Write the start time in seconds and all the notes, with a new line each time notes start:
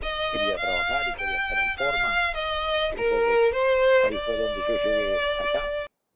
0.02 D#5
0.56 F5
1.18 G5
1.77 F5
2.33 D#5
2.97 A#4
3.52 C5
4.11 D5